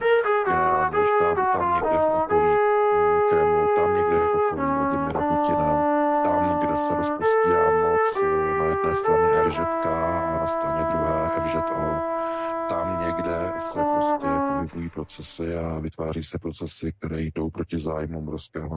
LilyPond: \new Staff \with { instrumentName = "trombone" } { \time 4/4 \tempo 4 = 131 ais'8 gis'8 fis'4 gis'4 fis'8 f'8 | dis'4 gis'2.~ | gis'2 cis'4~ cis'16 d'8.~ | d'2.~ d'8. a'16~ |
a'4.~ a'16 g'2 a'16~ | a'8. e'2.~ e'16~ | e'1~ | e'2 d'4 cis'4 | }